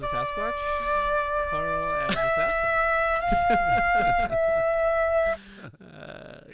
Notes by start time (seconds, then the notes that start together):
0.01 D5
2.14 E5
3.20 F5
4.29 E5